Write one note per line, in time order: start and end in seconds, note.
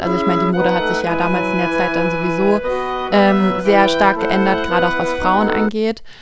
0.00 0.52 C#4
0.00 0.53 E4
0.00 0.54 G#4
0.00 0.52 E5
0.52 0.77 B3
0.52 1.04 D#4
0.52 4.16 B4
0.52 1.04 F#5
0.77 1.03 A3
1.03 1.29 G#3
1.03 2.59 E4
1.03 2.59 G#5
1.31 1.57 F#3
1.57 2.61 E3
2.61 3.09 B3
2.61 3.12 F#4
2.61 3.10 D#5
3.09 3.35 G3
3.09 3.64 B3
3.09 3.62 E5
3.37 3.62 F#3
3.62 4.13 E3
3.62 5.17 E4
3.62 4.16 G5
4.13 4.65 A3
4.13 4.68 C5
4.13 5.69 F#5
4.67 5.19 B3
4.67 5.43 B4
5.17 5.69 B2
5.17 5.69 D#4
5.43 5.69 A4